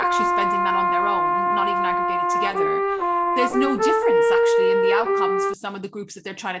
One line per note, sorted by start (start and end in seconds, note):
0.00 2.52 F4
2.54 3.00 G4
3.00 3.50 F4
3.52 3.77 G4
3.78 4.01 A4
4.01 5.02 A#4
5.05 5.54 G4